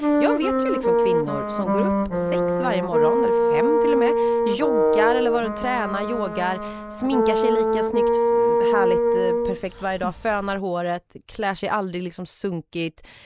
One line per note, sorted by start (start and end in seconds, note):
0.00 0.40 D4
0.40 0.82 C4
0.82 1.23 A#3
1.26 1.64 G#3
1.64 2.06 G3
2.09 2.91 F3
2.91 4.57 A#3
4.58 5.41 D#3
5.42 7.08 G#3
7.10 7.91 A3
7.91 9.58 A#3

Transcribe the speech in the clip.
Jag vet ju liksom kvinnor som går upp sex varje morgon, eller fem till och med, joggar eller vad, tränar, yogar, sminkar sig lika snyggt, härligt, eh, perfekt varje dag, fönar håret, klär sig aldrig liksom sunkigt,